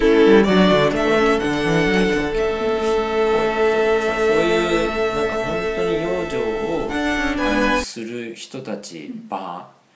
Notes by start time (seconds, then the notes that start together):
0.00 A3 C#4 E4 A4
0.26 G3
0.43 F#3 F#4 D5
0.50 D4
0.71 D3
0.92 A3 A4 E5
1.18 C#4
1.39 D3 D4 F#5
1.64 E3
1.86 F#3
2.13 D3
2.33 A3 C#4 E5
6.88 D4 F#5
7.17 C#4
7.36 B3 B4 G#5